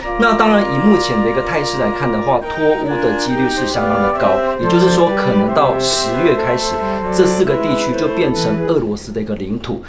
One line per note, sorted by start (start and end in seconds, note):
0.00 2.42 A#3
0.00 2.41 F4
0.00 2.41 D5
0.00 2.40 A#5
2.40 2.85 D#4
2.40 2.86 D#4
2.40 3.50 A#4
2.40 2.84 G5
2.85 3.30 D4
2.85 3.29 F4
2.85 3.28 G#5
3.28 3.72 D#4
3.28 4.60 G4
3.28 3.71 G5
3.56 3.74 C5
3.72 4.16 B3
3.72 4.17 D5
3.72 4.12 F5
4.12 4.59 C4
4.12 5.05 C5
4.12 4.56 E5
4.60 5.05 F3
4.60 5.04 A4
4.60 5.46 D5
5.05 5.46 G3
5.05 6.33 G4
5.05 5.48 B4
5.46 5.90 C3
5.46 7.45 C5
5.46 6.99 E5
5.93 6.13 C4
6.13 6.35 B3
6.33 6.79 A3
6.33 7.43 A4
6.80 7.01 G3
7.01 7.43 F#3
7.01 7.44 D5
7.43 7.87 G#3
7.43 8.77 E4
7.43 8.11 B4
7.43 7.88 E5
7.90 8.34 A3
7.90 8.32 C5
8.12 8.54 A4
8.32 8.78 E3
8.32 8.75 B4
8.54 8.76 G#4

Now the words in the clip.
那当然，以目前的一个态势来看的话，脱乌的几率是相当的高。也就是说，可能到十月开始，这四个地区就变成俄罗斯的一个领土。